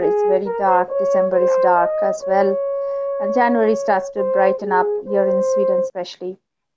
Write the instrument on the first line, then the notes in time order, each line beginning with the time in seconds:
horn
0.00 G#4
0.45 A#4
0.64 C5
0.88 C#5
1.31 C5
1.75 D#5
2.19 C#5
4.15 C5
4.58 G#4
5.05 C5